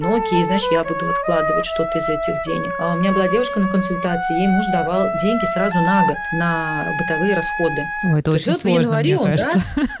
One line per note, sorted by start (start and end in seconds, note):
0.01 0.60 A4
0.60 0.81 B4
0.83 1.23 C#5
1.23 1.64 D#5
1.65 2.45 E5
2.45 4.07 C#5
4.07 4.88 F#5
4.90 5.71 E5
5.71 6.11 A5
6.12 8.16 G#5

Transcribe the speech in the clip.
Ну окей, знаешь, я буду откладывать что-то из этих денег. А у меня была девушка на консультации, ей муж давал деньги сразу на год на бытовые расходы. Ой, это очень сложно, январе мне кажется раз,